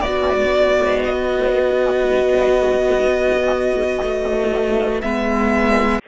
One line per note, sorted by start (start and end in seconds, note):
0.00 4.01 B3
0.00 5.02 F#4
0.00 6.00 B4
0.00 1.00 D5
1.04 5.01 D#5
4.02 5.02 A3
5.01 6.00 G#3
5.01 6.00 B3
5.01 6.00 E5